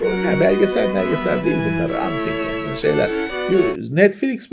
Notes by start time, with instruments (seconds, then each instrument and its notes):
0.00 cello F#3, viola F#4, violin A#4 F#5
0.48 cello B3, violin B4 D#5
0.94 cello G#3, viola B3, violin E5
1.21 cello F#3
1.41 cello E3, viola E4, violin G#5
1.88 cello A3, violin C#5 E5
2.81 viola D4, cello D4, violin A4 F#5
3.07 cello C#4, viola E4
3.28 cello B3, viola F#4, violin D5
3.51 cello A3, violin C#5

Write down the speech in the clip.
bu ne belgesel belgesel değil bunlar. Antin şeyler. Netflix